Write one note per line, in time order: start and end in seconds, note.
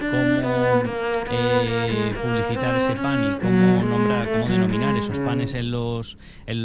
0.00 0.43 D4
0.43 0.85 B3
0.85 1.26 A#3
1.26 1.67 B3
1.67 1.88 A#3
1.90 2.11 G#3
2.15 2.55 A#3
2.55 2.96 C4
2.96 3.38 C#4
3.42 3.80 F#3
3.80 4.23 G#3
4.24 4.45 A3
4.48 4.69 F#3
4.70 5.09 G#3
5.09 5.52 C#3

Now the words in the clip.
cómo eh, publicitar ese pan y cómo nombrar, cómo denominar esos panes en los en